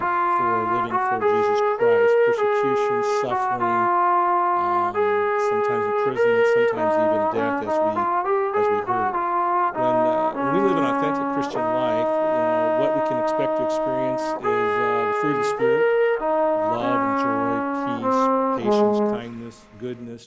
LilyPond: \new Staff \with { instrumentName = "trombone" } { \time 4/4 \tempo 4 = 100 f'4. fis'8 gis'4 ais'4 | gis'4. fis'8 f'2~ | f'16 gis'2 ais'4 dis'8.~ | dis'16 cis'8 dis'8 f'8 g'8 gis'8 fis'8 f'8.~ |
f'16 dis'4 cis'2 dis'8.~ | dis'1 | gis'2 ais'4 dis'4 | cis'2 c'4 gis4 | }